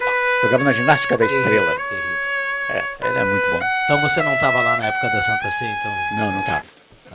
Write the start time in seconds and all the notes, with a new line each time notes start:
0.00 B4
0.57 C#5
1.20 B4
1.77 C#5
3.01 B4
3.60 F#5
4.19 E5
4.82 F#5
5.41 G#5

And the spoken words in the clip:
Jogava na ginástica da estrela. Terrível. É, ele é muito bom. Então você não tava lá na época da Santa Ceia, então? Não, não tava.